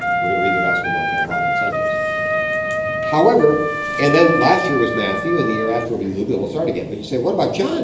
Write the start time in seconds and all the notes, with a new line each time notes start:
0.00 F5
0.83 G5
1.30 F5
1.72 D#5
3.38 D5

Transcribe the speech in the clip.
We're going to read the Gospel of Mark a lot on Sundays. However, and then last year was Matthew, and the year after will be Luke, and we'll start again. But you say, what about John?